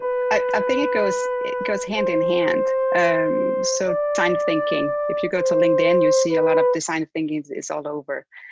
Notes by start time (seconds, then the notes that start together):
0.00 B4
1.94 C5
3.86 D5
5.34 C5
6.29 B4